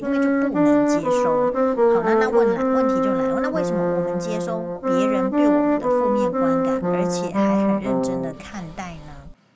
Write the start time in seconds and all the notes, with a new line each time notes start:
0.00 C#4
0.53 D4
1.02 B3
1.53 C4
1.76 A#3
2.01 A3
2.31 A#3
2.55 C4
3.53 F3
4.82 C4
5.30 D4
5.81 B3
6.31 C4
6.81 F3
7.32 G3
7.81 C3